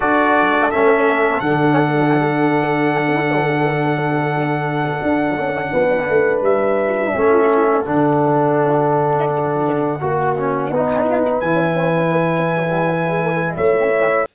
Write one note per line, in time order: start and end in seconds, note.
0.00 0.72 D4
0.00 0.71 F#4
0.00 5.70 A4
0.00 0.70 D5
0.70 1.40 A3
0.70 1.43 C#4
0.70 1.39 E5
1.39 4.97 D3
1.39 7.14 D4
1.39 6.39 F#5
5.02 5.36 D4
5.36 5.72 C#4
5.72 6.08 B3
5.72 7.14 B4
6.08 6.41 A3
6.41 7.12 G3
6.41 7.85 E5
7.15 7.87 A3
7.15 7.85 C#4
7.15 10.01 A4
7.85 10.01 D3
7.85 9.99 D4
7.85 11.39 F#5
10.00 10.71 A#3
10.00 10.36 F#4
10.00 10.70 F#4
10.36 10.72 C#4
10.70 11.41 B3
10.70 11.43 D#4
10.70 13.56 B4
11.39 13.56 E3
11.39 14.26 E4
11.39 13.54 G#5
13.56 14.26 A3
13.56 14.26 C#5
13.56 14.26 E5